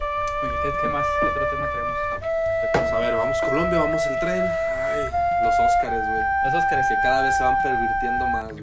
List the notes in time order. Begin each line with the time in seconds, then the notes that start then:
0.00 D5
2.21 E5
5.11 F5
5.85 G5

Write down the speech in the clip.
Oye, ¿qué, qué más? ¿Qué otro tema traemos? Pues a ver, vamos Colombia, vamos el tren. Ay, los Óscares, güey. Los Óscares. Que cada vez se van pervirtiendo más, güey.